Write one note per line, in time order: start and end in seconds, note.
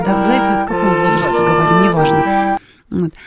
0.00 0.66 G3
0.00 0.68 E4
0.00 0.64 A#4
0.00 0.66 G5
0.66 1.30 F3
0.66 1.95 F4
0.66 1.31 A4
0.66 1.94 A5
1.30 1.62 A#3
1.30 1.95 D5
1.64 1.94 A3
1.94 2.24 A#3
1.94 2.57 E4
1.94 2.57 G4
1.94 2.57 G5
2.24 2.56 G3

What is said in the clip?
да, в зависимости от какого возраста неважно. говорим, неважно. Вот.